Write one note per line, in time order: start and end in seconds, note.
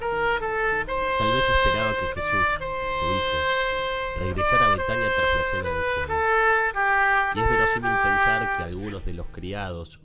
0.00 0.40 A#4
0.40 0.84 A4
0.87 2.15 C5
2.15 2.59 D5
2.59 4.33 C5
4.37 4.77 D5
4.77 5.63 C5
5.63 6.07 B4
6.08 6.73 A4
6.74 7.35 G4
7.35 7.79 A4
7.82 8.69 G4